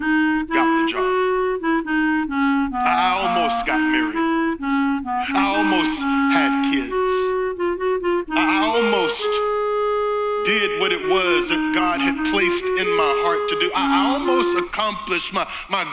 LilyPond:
\new Staff \with { instrumentName = "clarinet" } { \time 4/4 \tempo 4 = 131 dis'4 e'4 fis'4. e'8 | dis'4 cis'4 b4 ais4 | dis'4 e'4 cis'4 b8 cis'8 | dis'4 cis'2 fis'4~ |
fis'8 f'8 fis'8 f'8 dis'4 ais'4 | gis'1 | fis'8 f'8 dis'4 cis'8 dis'8 f'8 fis'8 | gis'2 cis'4 f'4 | }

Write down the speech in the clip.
got the job. I almost got married. I almost had kids. I almost did what it was that God had placed in my heart to do. I almost accomplished my, my